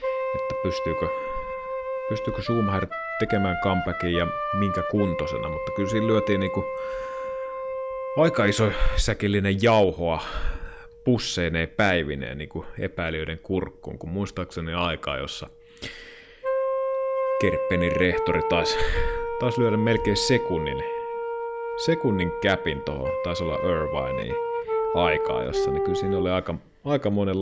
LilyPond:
\new Staff \with { instrumentName = "saxophone" } { \time 4/4 \tempo 4 = 73 c''2. d''8 e''8 | f''8. e''16 d''4 c''2~ | c''2. ais'4~ | ais'1~ |
ais'1 | c''2 a'4 ais'4~ | ais'1 | c''4. ais'8 a'4 g'4 | }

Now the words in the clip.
että pystyykö, pystyykö Schumacher tekemään comebackin ja minkä kuntoisena, mutta kyllä siinä lyötiin niinku aika iso säkillinen jauhoa pusseineen päivineen niin epäilijöiden kurkkuun, kun muistaakseni aikaa, jossa Kerppenin rehtori taisi, taisi lyödä melkein sekunnin, sekunnin käpin tuohon, taisi olla Irvineen aikaa, jossa niin kyllä siinä oli aika, aika monen